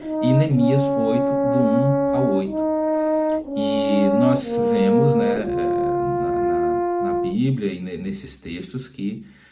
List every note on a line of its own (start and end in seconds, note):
0.00 0.49 D#4
0.49 2.45 C#4
2.45 3.43 D#4
3.44 4.42 C#4
4.42 5.40 A#3
5.42 7.37 F4